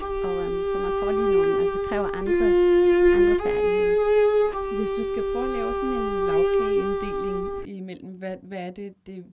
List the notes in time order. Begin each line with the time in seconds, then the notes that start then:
0.00 G4
2.26 F4
3.39 G#4
4.52 G4